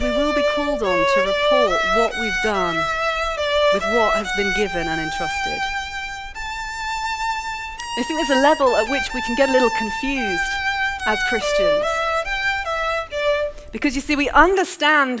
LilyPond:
\new Staff \with { instrumentName = "violin" } { \time 4/4 \tempo 4 = 142 d''2 cis''4 d''4 | e''4 fis''4 e''2 | d''4 e''4 fis''4 g''4~ | g''2. a''4~ |
a''2~ a''8 ais''4.~ | ais''8 a''8 g''8 a''2~ a''8 | g''2 fis''4 d''4 | e''4 g''4 e''4 d''4 | }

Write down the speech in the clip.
we will be called on to report what we've done with what has been given and entrusted. I think there's a level at which we can get a little confused as Christians. Because you see, we understand